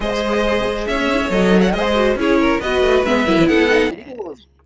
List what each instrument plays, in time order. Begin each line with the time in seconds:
0.00 cello G#3, viola G#4, violin C5 D#5
0.86 cello C#4, violin C#5 E5
1.29 cello F#3, viola A4, violin D#5
1.60 violin F#5
1.73 cello G#3, viola G#4, violin C5 D#5
1.95 viola F#4
2.15 cello C#4, viola E4, violin G#4 C#5
2.40 violin A#4
2.60 cello B3, viola F#4, violin B4 D#5
2.81 cello A3
3.03 cello G#3, viola B3, violin E5
3.26 cello F#3, viola E4
3.37 cello E3
3.46 cello B3, violin A4 F#5
3.68 viola D#4